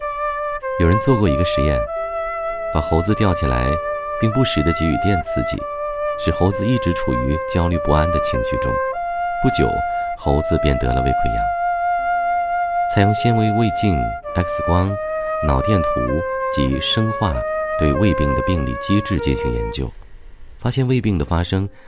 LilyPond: \new Staff \with { instrumentName = "flute" } { \time 4/4 \tempo 4 = 97 d''4 c''4 d''4 e''4~ | e''4 d''2 e''4 | f''8 e''8 d''4. c''4.~ | c''8 d''4 c''4 f''4.~ |
f''8 e''4 f''2~ f''8~ | f''2. d''4 | dis''4 d''4 c''4 cis''4 | dis''4 c''4 cis''4 ais'4 | }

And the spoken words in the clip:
有人做过一个实验，把猴子吊起来，并不时的给予电刺激，使猴子一直处于焦虑不安的情绪中。不久，猴子便得了胃溃疡。采用纤维胃镜、X 光、脑电图及生化。对胃病的病理机制进行研究，发现胃病的发生